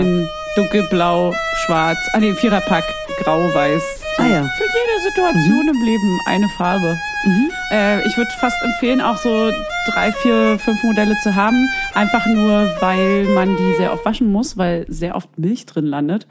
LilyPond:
\new Staff \with { instrumentName = "violin" } { \time 4/4 \tempo 4 = 136 dis''2. e''4 | fis''4 dis''2 cis''4~ | cis''4 dis''8 f''8 fis''4 gis''4~ | gis''4 ais''2 gis''4~ |
gis''4 fis''2 f''4 | dis''2 f''4 cis''4 | gis''2 g''4 f''4 | dis''4 cis''4 c''8 ais'4. | }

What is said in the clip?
in dunkelblau, schwarz, ah nee, Viererpack, grau, weiß. So. Ah, ja. Mhm. Für jede Situation im Leben eine Farbe. Äh, ich würde fast empfehlen, auch so drei, vier, fünf Modelle zu haben, einfach nur, weil man die sehr oft waschen muss, weil sehr oft Milch drin landet.